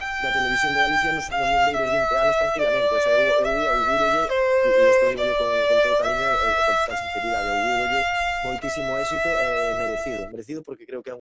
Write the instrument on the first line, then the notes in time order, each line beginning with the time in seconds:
violin
0.00 G5
1.31 F5
1.73 E5
2.58 D5
3.44 E5
4.29 C5
5.17 D5
6.02 E5
6.90 F5
8.61 E5